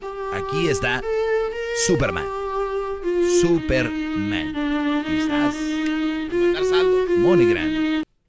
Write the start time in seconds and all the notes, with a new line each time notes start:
0.02 G4
1.02 A4
1.52 A#4
2.04 G4
3.03 F4
3.56 D#4
4.54 D4
5.04 D#4
5.28 D4
5.52 D#4
6.31 F4
6.56 F#4
7.06 F4
7.57 D#4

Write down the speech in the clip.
Aquí está Superman. Superman. Estás. A mandar saldos. MoneyGram.